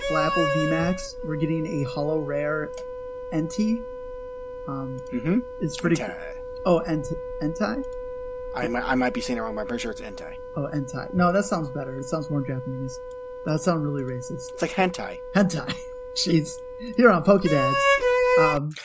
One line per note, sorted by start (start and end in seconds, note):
0.00 1.09 C#5
1.09 17.45 B4
17.45 18.00 C#5
18.00 18.55 B4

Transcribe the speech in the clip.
Flapple VMAX, we're getting a holo rare Entei. Um, Mm-hmm. it's pretty. Oh, Ent Entai. I might, I might be saying it wrong, but I'm pretty sure it's Entei. Oh, Entai. No, that sounds better. It sounds more Japanese. That sounds really racist. It's like hentai. hentai. Jeez, here on Pokedads. Um,